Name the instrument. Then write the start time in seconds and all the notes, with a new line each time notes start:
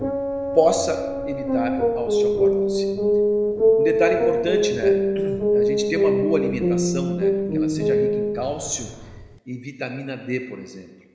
tuba
0.00 C#4
1.48 C4
1.79 A#3
2.05 G#3
2.36 G3
2.96 G#3
3.58 A3
4.18 A#3
4.45 G#3
4.81 G3
5.39 G#3
5.95 G3
6.60 F3
7.19 G3
7.48 D#3
7.79 G#3